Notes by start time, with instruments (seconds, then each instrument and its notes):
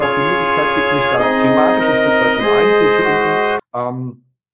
0.00 tuba C#4, trombone F4, trumpet G#4, clarinet C#5
1.18 tuba C4, trombone D#4, clarinet D#5
1.79 trumpet A#4
2.39 tuba G#3, trombone G#4, trumpet C5
3.03 trombone F#4